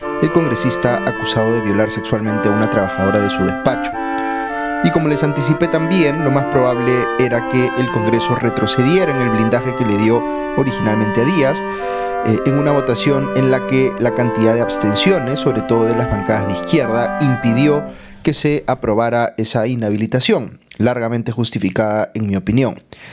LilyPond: <<
  \new Staff \with { instrumentName = "flute" } { \time 4/4 \tempo 4 = 107 d''2 cis''2 | d''4 e''4. f''8 g''4 | f''4 e''2 f''4 | g''2 a''4 g''4~ |
g''4 a''2 ais''4~ | ais''4 f''4 dis''4 d''4~ | d''4 c''4 d''4 e''4~ | e''4 d''2 e''4 | }
  \new Staff \with { instrumentName = "oboe" } { \time 4/4 a'1 | g'2. a'4~ | a'4 ais'4 a'2 | d''4 c''4. d''8 e''4 |
d''4 e''4 d''2~ | d''2 c''4 b'4~ | b'4 a'4 g'2 | a'2 g'2 | }
  \new Staff \with { instrumentName = "clarinet" } { \time 4/4 f'2 e'2 | d'4 c'4. d'8 e'4 | d'4 g'8 f'8 e'4 d'8 f'8~ | f'4 e'4 f'4 g'4~ |
g'2 fis'4 g'4~ | g'1~ | g'4 e'4 d'4 c'4~ | c'2 b4 g4 | }
  \new Staff \with { instrumentName = "bassoon" } { \time 4/4 d8 e8 f8 g8 a2 | b4 c'2 cis'4 | d'2 cis'4 d'4 | ais4 c'4 f4 c'4 |
b4 c'4 d'4 g4~ | g4 b4 c'4 g4~ | g4 a4 b4 c'4 | a4 f4 g4 c4 | }
>>